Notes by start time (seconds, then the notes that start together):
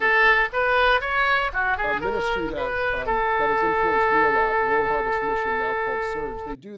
0.00 A4
0.52 B4
1.00 C#5
1.53 F#4
1.77 G#4
2.00 A#4
2.56 B4
3.06 A4